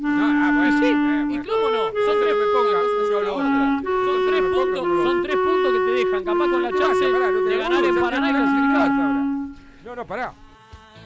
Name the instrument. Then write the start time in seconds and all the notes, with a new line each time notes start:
clarinet
0.00 D4
1.47 A4
1.92 G#4
3.34 C#4
3.82 F#4
4.80 F4
5.26 F#4
6.23 F4
6.67 F#4
7.67 F4
8.10 C#4